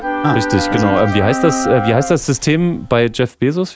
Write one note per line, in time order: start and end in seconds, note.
0.00 1.09 B3
0.00 1.09 D4
0.00 2.21 G4
0.00 0.56 G5
0.56 1.10 F5
1.09 2.18 C4
1.09 1.62 D#5
1.62 2.16 F5